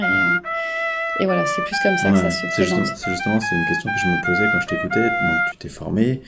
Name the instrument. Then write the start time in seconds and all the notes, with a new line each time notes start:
trumpet
0.01 F5
0.44 E5
1.27 D5
1.71 G5
2.13 E5
3.02 F5
3.19 G5
3.40 G#5
3.85 G5
4.23 F5
4.67 D#5
4.90 F5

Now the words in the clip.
Et, euh, et voilà, c'est plus comme ça que ça se présente. C'est justement, c'est une question que je me posais quand je t'écoutais. Donc, tu t'es formé.